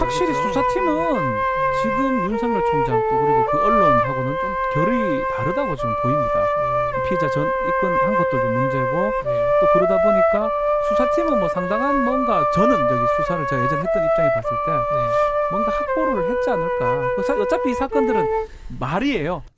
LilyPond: \new Staff \with { instrumentName = "flute" } { \time 4/4 \tempo 4 = 104 b'2 c''2 | ais'4 a'4 d''4 c''4~ | c''2 d''2 | c''1 |
d''4 e''4 d''2 | cis''4 d''2 cis''4 | e''4 d''2~ d''8 c''8 | b'2. a'4 | }